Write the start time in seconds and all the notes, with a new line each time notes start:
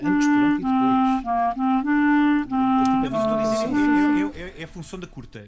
0.00 D4
0.59 C4
1.22 A#3
1.55 C4
1.83 D4
2.47 C4
3.08 A3
3.68 D4